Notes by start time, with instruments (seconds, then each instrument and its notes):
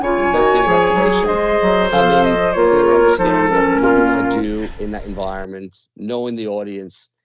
0.00 bassoon C#3, clarinet F4, oboe C#5, flute G#5
0.31 bassoon D#3, clarinet F#4
0.64 bassoon F3, clarinet G#4
0.93 bassoon F#3
1.25 bassoon G#3, oboe C5, flute D#5
1.62 bassoon F#3
1.89 bassoon F3, clarinet A4, flute F5
2.23 flute D#5
2.52 bassoon A#3, clarinet F4, flute C#5
2.88 oboe A#4
3.17 bassoon F3, clarinet D#4, oboe A4, flute C5
3.49 clarinet C#4, flute A#4
3.79 bassoon A#2, oboe F4